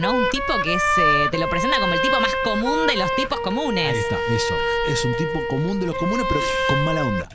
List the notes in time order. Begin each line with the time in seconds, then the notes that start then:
0.00 B4
0.34 C#5
0.65 D5
1.32 C5
2.64 A#4
2.94 C5
3.31 A#4
5.91 C5